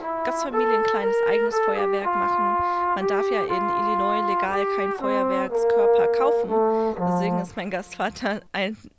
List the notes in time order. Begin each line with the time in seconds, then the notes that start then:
0.00 E4
0.52 A4
1.01 A#4
1.51 A4
1.76 G4
2.04 F4
3.00 G4
3.49 F4
4.51 G4
4.99 C4
5.49 A#3
6.46 A3
6.97 F3